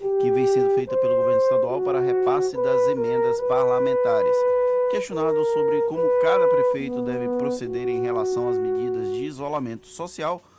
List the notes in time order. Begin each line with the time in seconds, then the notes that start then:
0.00 G4
0.87 C5
1.68 F#4
2.54 B4
2.96 A#4
3.38 B4
5.10 A#4
5.93 B4
6.78 B3
7.63 F#4